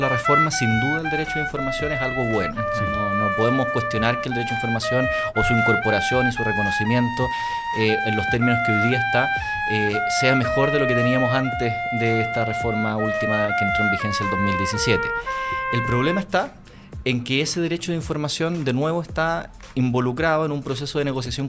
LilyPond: \new Staff \with { instrumentName = "trumpet" } { \time 4/4 \tempo 4 = 118 d''8 e''8 fis''4 g''8 fis''8 e''4~ | e''4 d''2.~ | d''8 g''4 dis''4 f''4 g''8~ | g''8 gis''4 ais''2 g''8~ |
g''8 f''4 g''4 gis''4 f''8~ | f''8 dis''2 f''4.~ | f''4. dis''4 f''4 cis''8 | c''4 ais'4 c''2 | }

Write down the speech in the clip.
la reforma, sin duda el derecho de información es algo bueno. No, podemos cuestionar que el derecho de información o su incorporación y su reconocimiento eh, en los términos que hoy día está eh, sea mejor de lo que teníamos antes de esta reforma última que entró en vigencia el 2017. El problema está en que ese derecho de información de nuevo está involucrado en un proceso de negociación